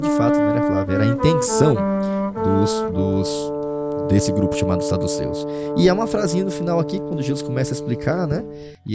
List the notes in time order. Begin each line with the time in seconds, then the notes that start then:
0.00 D4
0.86 C#4
1.18 B3
1.46 A3
1.73 G3
2.34 A3
2.90 D3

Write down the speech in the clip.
de fato, né, Flávia, era a intenção dos, dos desse grupo chamado saduceus. E há uma frasinha no final aqui, quando Jesus começa a explicar, né? E